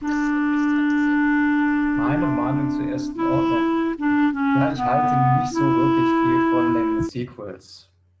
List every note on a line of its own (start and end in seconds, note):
0.01 3.15 D4
3.15 3.94 E4
3.98 4.32 D4
4.32 4.72 C#4
4.75 5.51 B3
5.51 7.09 E4